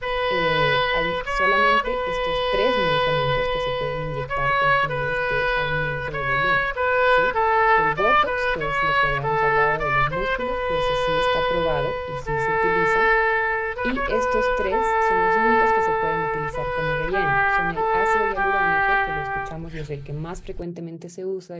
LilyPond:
\new Staff \with { instrumentName = "oboe" } { \time 4/4 \tempo 4 = 98 b'2 cis''4 b'4~ | b'2. cis''4 | b'2 cis''4 b'4 | a'4 d''8 b'8 cis''4 a'4 |
d''8 c''8 b'2. | a'2~ a'8 b'16 cis''16 b'4 | a'2. b'4 | g'4 a'4 g'2 | }